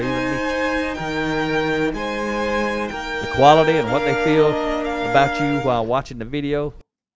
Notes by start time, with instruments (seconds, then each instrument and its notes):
0.00 viola D#4, cello D#4, violin C5 G#5
0.94 cello D#3, violin A#4 G5
1.93 cello G#3, violin C5 G#5
2.88 cello A#3, violin A#4 G5
3.85 viola D4, violin F5
4.36 violin D#5
4.84 violin F5